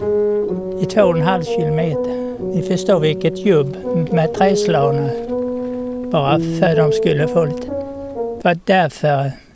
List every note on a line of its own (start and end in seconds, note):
0.00 0.47 G#3
0.48 0.96 F#3
0.99 1.46 B3
1.46 1.90 A#3
1.90 2.38 B3
2.40 3.83 F#3
3.83 4.07 B3
4.10 4.34 A#3
4.35 4.78 G#3
4.78 5.26 A#3
5.26 6.22 B3
6.27 6.71 E3
6.71 7.18 A3
7.18 7.66 B3
7.67 8.15 C#4
8.15 8.39 A#3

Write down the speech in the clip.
i två och en halv kilometer. Ni förstår vilket jobb med träslana bara för att de skulle få lite. Det var därför